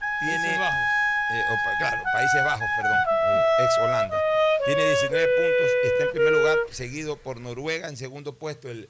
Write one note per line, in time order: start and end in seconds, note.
0.00 2.04 G#5
2.04 2.55 F#5
2.59 2.81 G#5
2.81 3.05 F#5
3.05 4.07 E5
4.08 4.59 D#5
4.59 5.10 C#5
5.11 6.13 B4
6.15 6.66 A#4